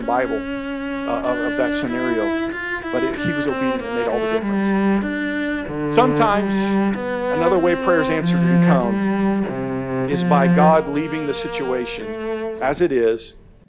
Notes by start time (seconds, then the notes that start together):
0.00 C#4
1.23 D4
1.87 E4
2.52 F4
2.82 E4
3.16 D4
3.48 C4
3.79 A#3
4.10 A3
4.41 G3
5.02 D4
5.67 D3
6.30 G3
6.94 B3
7.56 C4
8.20 F3
8.80 G3
9.48 C3
10.10 F3
10.73 A#3
12.01 A3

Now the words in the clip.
Bible uh, of, of, that scenario. But it, he was obedient. It made all the difference. Sometimes another way prayer's answer can come is by God leaving the situation as it is,